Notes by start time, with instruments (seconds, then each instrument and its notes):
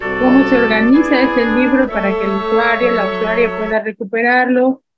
0.00 bassoon C2, clarinet F#4, oboe A4, flute D5
0.93 bassoon B3, clarinet E4, oboe G#4
1.41 clarinet D4
1.86 bassoon A3, clarinet A4, oboe C#5, flute E5
2.80 bassoon F#3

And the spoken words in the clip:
¿Cómo se organiza ese libro para que el usuario, la usuaria pueda recuperarlo?